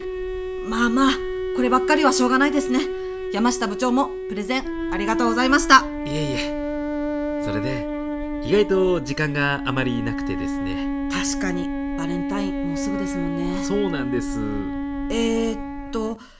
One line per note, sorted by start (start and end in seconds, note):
0.00 4.61 F#4
4.63 5.77 E4
5.77 9.22 D4
9.22 16.14 C#4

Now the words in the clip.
まあまあこればっかりはしょうがないですね山下部長もプレゼンありがとうございました。いえいえ。それで、意外と時間があまりなくてですね。確かに、バレンタインもうすぐですもんね。そうなんです。えー、っと、